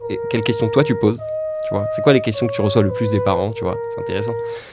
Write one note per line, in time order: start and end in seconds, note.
0.00 1.15 A#4
1.17 2.32 D#5
2.32 2.88 C#5
2.88 3.46 B4
3.46 4.62 A#4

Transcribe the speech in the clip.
Et Quelles questions toi tu poses? Tu vois, c'est quoi les questions que tu reçois le plus des parents Tu vois, c'est intéressant.